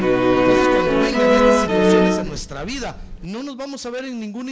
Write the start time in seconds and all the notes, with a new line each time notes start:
0.00 B2 D#4 F#4 B4
0.57 B3
0.84 A3 C#4
1.10 G#3 B3 B4 E5
1.66 F#3 D#4 A4 D#5